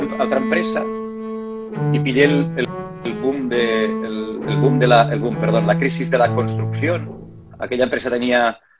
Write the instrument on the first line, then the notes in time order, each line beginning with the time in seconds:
double bass
0.00 A3
1.75 D3
2.20 E3
2.65 F#3
3.08 G#3
3.54 A3
4.45 D3
5.34 E3
6.23 A2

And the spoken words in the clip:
otra empresa y pillé el, boom de el, boom de la el boom, perdón, la crisis de la construcción. Aquella empresa tenía